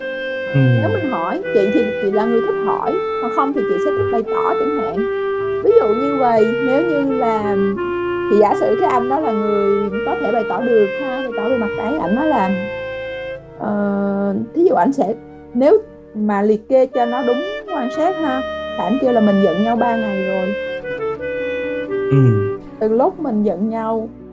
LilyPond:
\new Staff \with { instrumentName = "clarinet" } { \time 4/4 \tempo 4 = 85 c''2 b'4 g'4 | a'4 g'4 a'4 g'4 | a'4 ais'4 a'8 g'8 f'4 | g'4 a'4 ais'4 c''4 |
ais'4 c''2 ais'4~ | ais'1 | d''4 dis''2 d''4 | c''4. b'16 a'16 b'4 g'4 | }